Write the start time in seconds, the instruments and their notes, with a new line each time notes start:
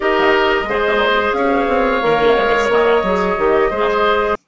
0.00 bassoon D#4, clarinet G4, oboe A#4, flute D#5
0.63 bassoon G#3, clarinet G#4, oboe C5
1.33 bassoon C#4, oboe C#5, flute F5
1.68 bassoon C4
2.02 bassoon A#3, clarinet A#4
2.38 bassoon G#3
2.69 bassoon A#3, flute D#5
3.03 bassoon F#3, clarinet G#4
3.37 bassoon D#3, clarinet G4
3.70 bassoon G#3, clarinet G#4, oboe C5